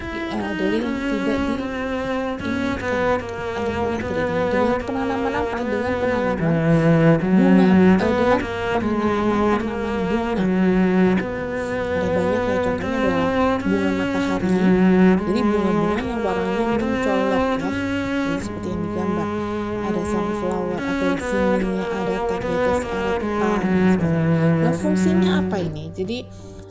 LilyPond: \new Staff \with { instrumentName = "cello" } { \time 4/4 \tempo 4 = 75 e'8 dis'8 cis'4 c'4 cis'8 b8 | ais4 b4 ais4 b4 | e4 fis4 b8 ais8 gis4 | ais4 fis4 b2 |
c'4 cis'4 fis4 gis4 | ais4 c'4 cis'4 gis4~ | gis2 cis'8 b8 ais4 | b8 ais8 gis8 fis8 e4 fis4 | }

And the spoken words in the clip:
uh, dari yang tidak di inginkan lingkungan yang tidak diinginkan dengan penanaman apa? Dengan penanaman bunga eh, dengan penanaman tanaman bunga. Ada banyak ya contohnya adalah bunga matahari. Jadi bunga-bunga yang warnanya mencolok ya. Jadi seperti yang digambar. Ada sunflower, ada zinnia, ada tagetes erecta dan sebagainya. Nah, fungsinya apa ini? Jadi